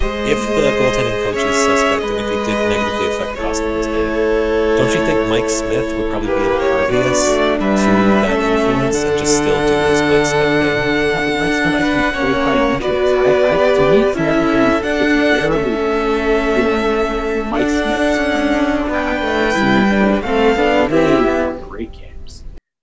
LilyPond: <<
  \new Staff \with { instrumentName = "violin" } { \time 4/4 \tempo 4 = 89 dis''2 e''4 dis''4~ | dis''4 cis''2.~ | cis''4~ cis''16 b'8 cis''8 d''4 e''8.~ | e''4~ e''16 fis''2~ fis''8.~ |
fis''2. d''4~ | d''4 e''4 fis''4 e''4~ | e''2 fis''2 | g''2 f''4 e''4 | }
  \new Staff \with { instrumentName = "violin" } { \time 4/4 c''2 cis''4 b'4~ | b'4 a'2.~ | a'4~ a'16 g'4 fis'4 b'8.~ | b'16 a'2.~ a'8.~ |
a'4. b'8 cis''4 b'4~ | b'4 a'2.~ | a'1 | b'2 a'4 g'4 | }
  \new Staff \with { instrumentName = "viola" } { \time 4/4 gis'1~ | gis'4 e'2.~ | e'2~ e'16 d'4.~ d'16~ | d'16 cis'4 d'2~ d'8.~ |
d'2 cis'4 fis'4 | g'4 e'4 d'4 cis'4~ | cis'2 d'2~ | d'4 e'8 d'8 c'8 d'8 e'4 | }
  \new Staff \with { instrumentName = "cello" } { \time 4/4 gis2 cis'4 gis4~ | gis4 a2.~ | a4~ a16 ais4 b8 a8 g8.~ | g16 a4 d2~ d8.~ |
d4 d'4 ais4 b4~ | b4 cis'4 d'4 a4~ | a2 d'4 cis'4 | b8 a8 g4 a8 b8 c'8 b8 | }
>>